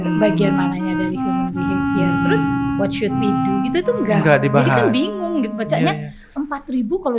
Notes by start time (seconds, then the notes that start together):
0.00 D#4
0.37 C#4
0.75 D#4
1.12 C4
1.53 C#4
3.04 C4
3.78 G#3